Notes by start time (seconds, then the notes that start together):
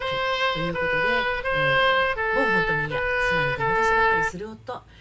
0.00 C5
0.74 B4
1.43 C5
2.16 A4
2.90 B4
3.58 A4